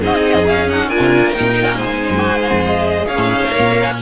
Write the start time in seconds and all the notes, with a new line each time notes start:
0.00 C4 D#4 G#4 D#5
0.47 C#4 F5
0.67 D#4 F#5
0.87 D4 F4 A#4 G#5
1.32 D#4 G5
1.75 G#3 C5 G#5
2.65 G#4 D#5
3.06 C#4 C#5 F5
3.49 A#3 A#4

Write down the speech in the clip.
noche buena con felicidad. Con mi madre con felicidad.